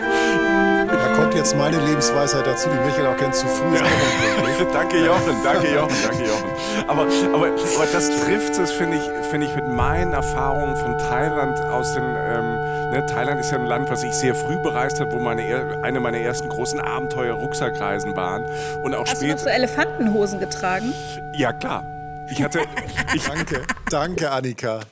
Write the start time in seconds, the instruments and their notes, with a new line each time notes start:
0.00 double bass A#3, cello E4, saxophone G4, clarinet G5
0.44 double bass G3
0.86 double bass A3, cello F4, saxophone C5, clarinet F5
1.29 clarinet G5
1.71 double bass A#3, saxophone D5
2.57 double bass C4, saxophone C5
3.44 cello E4
6.87 double bass C#4, saxophone A4
7.72 cello D4, double bass D4, clarinet F#5
9.45 double bass D3